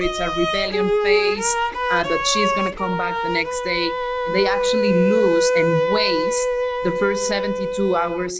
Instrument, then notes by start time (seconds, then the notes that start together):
violin
0.00 D#5
0.71 G#4
1.37 A#4
1.74 B4
2.03 C#5
2.77 A#4
3.45 B4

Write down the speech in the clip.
it's a rebellion phase uh, that she's going to come back the next day. And they actually lose and waste the first 72 hours